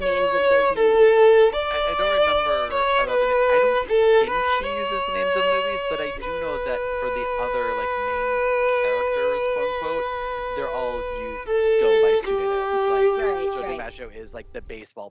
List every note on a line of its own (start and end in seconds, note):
0.00 0.75 C#5
0.75 1.53 A4
1.53 2.70 D5
2.70 3.07 C#5
3.07 3.85 B4
3.89 4.27 A4
4.27 4.63 B4
4.63 6.18 C#5
6.21 11.45 B4
11.45 12.23 A4
12.24 13.80 G4